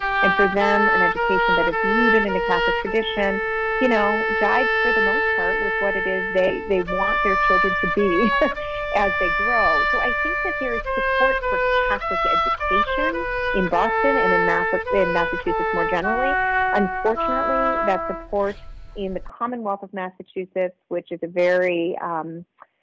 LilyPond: \new Staff \with { instrumentName = "oboe" } { \time 4/4 \tempo 4 = 105 g'4 a'4 ais'4 a'4 | ais'4 a'2.~ | a'1 | d''2 cis''4 d''4~ |
d''2. c''4 | b'4 e''4 d''8 c''8 b'4 | a'2 b'4 a'4 | fis'2 e'2 | }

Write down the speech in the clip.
And for them, an education that is rooted in a Catholic tradition, you know, jives for the most part with what it is they, they want their children to be as they grow. So I think that there is support for Catholic education in Boston and in, Mass- in Massachusetts more generally. Unfortunately, that support in the Commonwealth of Massachusetts, which is a very um,